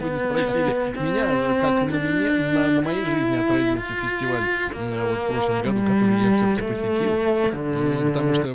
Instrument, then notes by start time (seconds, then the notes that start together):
cello
0.00 B3
0.95 C4
1.90 D4
2.84 E4
3.77 F4
4.72 A#3
5.64 G3
6.60 A3
7.52 D3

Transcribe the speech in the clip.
вы не спросили меня, как на меня, на, на моей жизни отразился фестиваль вот в прошлом году, который я все-таки посетил, потому что